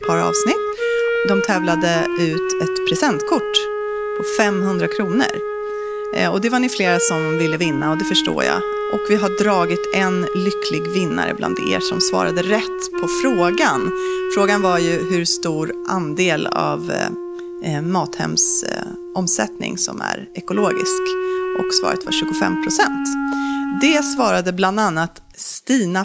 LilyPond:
\new Staff \with { instrumentName = "clarinet" } { \time 4/4 \tempo 4 = 79 gis'4 ais'4 dis'8 f'8 fis'4 | gis'1~ | gis'4 ais'4 dis'4 gis'4~ | gis'2. fis'4~ |
fis'4 f'4 fis'2 | f'1~ | f'2. fis'4~ | fis'4 dis'4 cis'2 | }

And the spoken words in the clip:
par avsnitt. De tävlade ut ett presentkort på 500 kronor. Eh, och det var ni flera som ville vinna och det förstår jag. Och vi har dragit en lycklig vinnare bland er som svarade rätt på frågan. Frågan var ju hur stor andel av eh, eh Mathems eh, omsättning som är ekologisk. Och svaret var 25 procent. Det svarade bland annat Stina